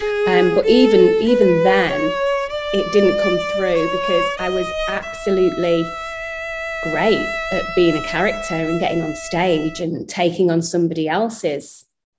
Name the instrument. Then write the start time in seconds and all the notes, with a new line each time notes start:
violin
0.00 G#4
0.62 A4
1.26 B4
1.87 C#5
2.49 D5
3.74 C#5
4.37 D#5
5.02 E5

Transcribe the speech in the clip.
Um, but even even then, it didn't come through because I was absolutely great at being a character and getting on stage and taking on somebody else's